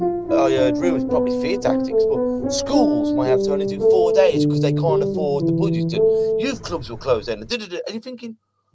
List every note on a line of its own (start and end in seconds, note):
0.00 0.27 F4
0.28 0.55 E4
0.56 0.81 D4
0.81 1.08 C4
1.08 1.62 B3
1.65 1.90 C4
1.90 2.14 A3
2.14 2.41 B3
2.43 2.70 C#4
2.71 3.25 D4
3.25 3.79 G3
3.79 4.32 A3
4.32 4.86 D3
4.87 5.13 G3
5.13 5.38 F#3
5.38 5.92 E3
5.95 6.49 A3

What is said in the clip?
I heard rumours, probably fear tactics, but schools might have to only do four days because they can't afford the budget, and youth clubs will close down. And and you're thinking,